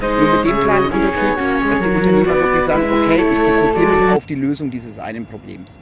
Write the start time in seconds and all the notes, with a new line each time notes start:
0.00 G#3 D#4 C5 D#5
0.43 C#3 G#4 C#5 E5
0.65 F#4 D#5
0.90 C#4 E4 G#4 C#5
1.15 B3 D#4
1.35 A#3 C#4 F#4
1.60 G#3 G#4
1.79 F#3 F#4 A#4
2.25 B3 B4 D5
2.69 G#3 E4 E5
3.16 A3 A4 C#5
3.73 G#3 F#4 D5
3.99 F#3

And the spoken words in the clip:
nur mit dem kleinen Unterschied, dass die Unternehmer wirklich sagen, okay, ich fokussiere mich auf die Lösung dieses einen Problems.